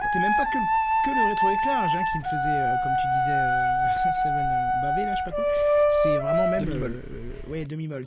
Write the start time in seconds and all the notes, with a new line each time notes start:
0.00 G#5
0.44 A5
2.22 F#5
5.31 D5
6.19 E5